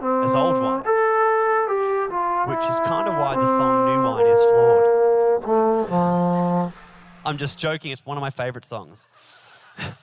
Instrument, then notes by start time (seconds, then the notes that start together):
trombone
0.00 C4
0.85 A4
1.67 G4
2.10 F4
2.48 E4
3.33 C4
4.15 A#3
5.45 A3
5.87 F3